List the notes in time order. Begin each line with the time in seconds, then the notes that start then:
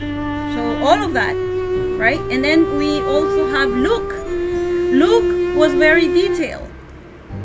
0.00 D4
1.08 F#4
2.15 G4
4.26 F4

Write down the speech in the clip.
so all of that, right? And then we also have Luke. Luke was very detailed.